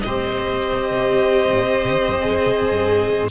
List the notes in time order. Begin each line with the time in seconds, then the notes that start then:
0.00 C4 C5 D#5
0.07 G4
2.21 G#4